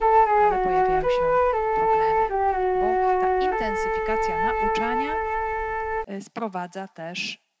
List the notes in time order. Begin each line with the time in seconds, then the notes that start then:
0.00 A4
0.25 G#4
0.50 F#4
1.02 B4
1.52 A4
2.29 G4
2.52 F#4
3.51 A4